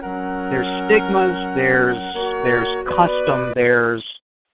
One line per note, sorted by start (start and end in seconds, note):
0.00 2.13 F#3
0.00 2.15 C#4
0.00 2.13 A#4
0.00 2.82 F#5
2.13 2.83 A#3
2.13 3.54 F#4
2.13 2.85 C#5
2.85 3.54 B3
2.85 3.54 B4
2.85 3.54 D5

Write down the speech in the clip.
there's stigmas, there's there's custom, there's